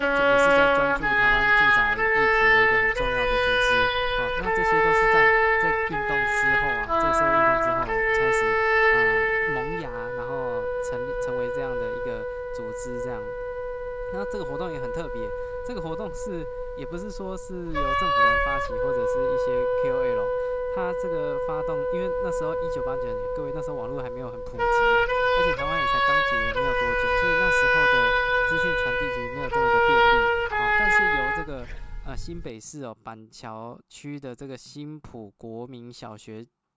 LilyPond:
\new Staff \with { instrumentName = "oboe" } { \time 4/4 \tempo 4 = 61 cis'4 gis'4 a'4 b'4~ | b'8 a'4. gis'4 e'4 | a'2 b'2~ | b'1~ |
b'2 cis''4 b'4~ | b'1~ | b'4 ais'8 b'8 cis''4 b'4~ | b'2 ais'4 gis'4 | }